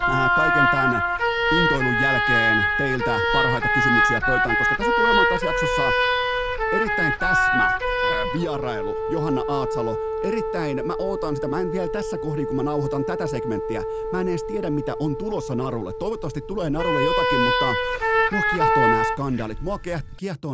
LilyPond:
\new Staff \with { instrumentName = "oboe" } { \time 4/4 \tempo 4 = 100 f'2 ais'4 gis'4~ | gis'4 ais'4 gis'4 fis'8 gis'8 | ais'4 b'2 a'8 gis'8 | fis'4 b'4 a'2~ |
a'1~ | a'1~ | a'1 | b'2 a'8 gis'8 a'4 | }